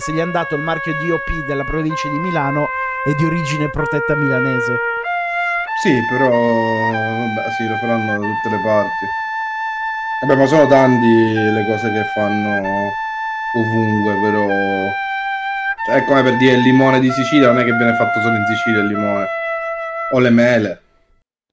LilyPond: \new Staff \with { instrumentName = "trumpet" } { \time 4/4 \tempo 4 = 95 cis''2. c''4~ | c''2 ais'2 | f''4 a''4 ais''4 g''4~ | g''4 a''2.~ |
a''2 g''2 | a''2. g''4~ | g''4 a''2 e''4 | f''2 e''2 | }